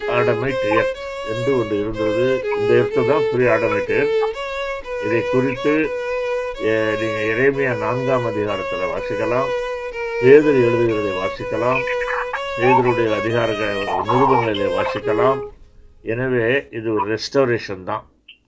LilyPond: \new Staff \with { instrumentName = "violin" } { \time 4/4 \tempo 4 = 124 gis'4 c''4 cis''2 | c''4 gis'4 a'4 b'4 | a'4 cis''4 b'4. cis''8 | b'4. cis''2 b'8~ |
b'4. cis''4 b'4.~ | b'8 ais'4 b'4 cis''4 b'8~ | b'4. cis''4 b'8 cis''8 dis''8~ | dis''4 cis''8 ais'8 c''4 gis'4 | }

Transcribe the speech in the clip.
ஆடமைட் எர்த் என்று ஒன்று இருந்தது. இந்த எர்த்து தான் ப்ரீ ஆடமைட் எர்த் இதை குறித்து நீங்கள் இறைமையாக நான்காம் அதிகாரத்தில் வாசிக்கலாம். பேதர் எழுதுகிறதை வாசிக்கலாம். பேதருடைய அதிகார நிருபங்களிலே வாசிக்கலாம். எனவே இது ஒரு ரெஸ்டோரேஷன் தான்.